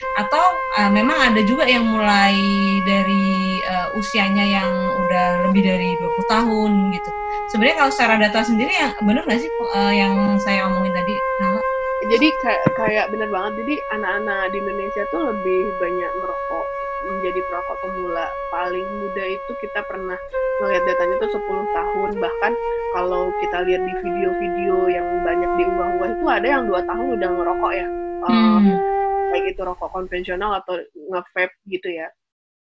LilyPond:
\new Staff \with { instrumentName = "flute" } { \time 4/4 \tempo 4 = 65 c''2 cis''2~ | cis''4 c''4 ais'4 gis'4~ | gis'2 ais'4 c''4~ | c''2 cis''2~ |
cis''1~ | cis''2 c''4 gis'4 | ais'4 gis'8 fis'8 f'2~ | f'2. g'4 | }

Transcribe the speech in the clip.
Atau uh, memang ada juga yang mulai dari uh, usianya yang udah lebih dari 20 tahun gitu. Sebenarnya kalau secara data sendiri yang benar nggak sih uh, yang saya omongin tadi, Nala? Jadi kayak kayak benar banget. Jadi anak-anak di Indonesia tuh lebih banyak merokok menjadi perokok pemula paling muda itu kita pernah ngelihat datanya tuh 10 tahun bahkan kalau kita lihat di video-video yang banyak diunggah-unggah itu ada yang dua tahun udah ngerokok ya eh, hmm. uh, baik itu rokok konvensional atau nge-vape gitu ya